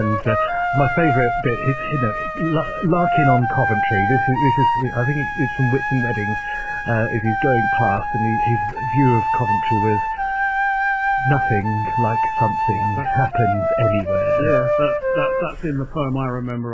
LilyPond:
\new Staff \with { instrumentName = "flute" } { \time 4/4 \tempo 4 = 124 cis''8 dis''8 f''2 dis''4~ | dis''2 f''4 g''4~ | g''4 ais''4 gis''2~ | gis''2. g''4~ |
g''8 gis''4. a''2~ | a''4 g''2. | a''2. g''8 f''8 | e''4 d''2 c''4 | }